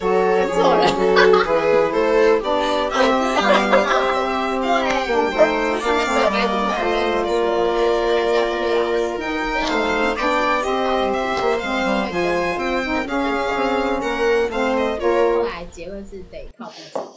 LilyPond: <<
  \new Staff \with { instrumentName = "violin" } { \time 4/4 \tempo 4 = 124 cis''2 a'4 b'4 | c''4 d''4 e''4 f''4 | e''4. f''8 g''2 | f''4 dis''2 d''4~ |
d''2. g''4 | f''4 g''4 dis''4 e''4 | f''4 gis''4 g''4 f''4~ | f''4 fis''4 f''8 dis''8 cis''4 | }
  \new Staff \with { instrumentName = "viola" } { \time 4/4 a'4 gis'4 fis'4 gis'4 | a'4 g'2.~ | g'2. c''4 | d''2 c''4 ais'4~ |
ais'1 | c''4 d''4 c''2~ | c''2~ c''8. ais'16 gis'4~ | gis'4 ais'4 c''4 ais'4 | }
  \new Staff \with { instrumentName = "saxophone" } { \time 4/4 fis'4 cis'2 e'4~ | e'4 d'4 c'4 b4 | c'2~ c'8 d'8 dis'4 | d'8 c'8 ais4 f'2~ |
f'2. dis'4~ | dis'4 d'4 g'2 | c'4 f'4. dis'8 cis'4~ | cis'2 c'4 f'4 | }
  \new Staff \with { instrumentName = "bassoon" } { \time 4/4 fis4 f4 fis4 e4 | a4 b4 c'4 g4 | c'2~ c'8 ais8 a4 | ais8 a8 g4 a4 ais4~ |
ais2. dis'4 | a4 b4 c'4. ais8 | gis8 g8 f4 c'4 cis'4 | c'4 ais4 a4 ais4 | }
>>